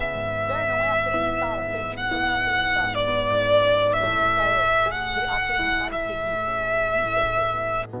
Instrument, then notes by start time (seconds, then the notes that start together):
violin
0.00 E5
1.96 F#5
2.94 D5
3.93 E5
4.91 F#5
5.92 E5